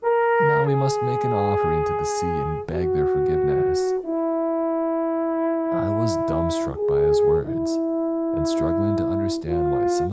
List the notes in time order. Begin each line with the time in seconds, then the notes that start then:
0.02 A#4
0.65 G#4
2.72 F#4
4.03 E4
6.75 G#4
7.44 E4
9.46 F4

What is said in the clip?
Now we must make an offering to the sea and beg their forgiveness. I was dumbstruck by his words and struggling to understand why some